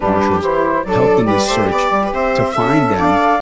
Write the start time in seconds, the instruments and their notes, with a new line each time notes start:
0.00 bassoon G3, saxophone D4, viola G4, flute B4
0.41 bassoon E3, saxophone E4, flute C5
0.84 bassoon F#3, saxophone D4, viola A4, flute D5
1.23 bassoon G3, saxophone G4, viola B4
1.46 bassoon A3, viola C5
1.70 bassoon B3, viola D5
1.90 bassoon G3
2.04 viola B4
2.12 bassoon C4, viola C5, flute E5
2.51 bassoon C#4, saxophone A4, viola E5
2.97 bassoon D4, viola D5, flute F5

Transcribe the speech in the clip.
Marshals helped in this search to find them.